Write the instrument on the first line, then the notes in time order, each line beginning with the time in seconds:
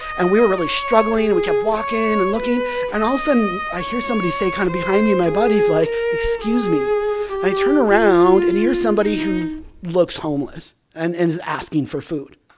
viola
0.00 D#5
0.58 C#5
1.14 G#4
1.76 C#5
2.34 B4
2.93 D#5
3.77 C#5
4.67 C5
5.24 G#4
5.84 A#4
6.41 G#4
7.28 G4
7.89 F4
9.00 D#4